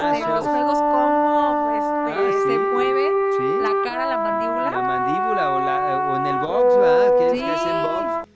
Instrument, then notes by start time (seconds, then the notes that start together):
trombone
0.00 D4
0.20 E4
0.43 D4
2.15 G4
3.89 E4
4.74 F#4
6.50 B3
7.37 E4